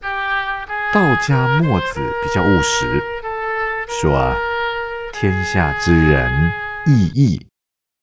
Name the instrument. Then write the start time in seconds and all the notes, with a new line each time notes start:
oboe
0.02 G4
0.67 G#4
1.29 A#4
1.61 C5
1.94 A#4
3.23 A4
3.87 A#4
5.13 G#4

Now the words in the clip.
道家墨子比较务实，说天下之人异义，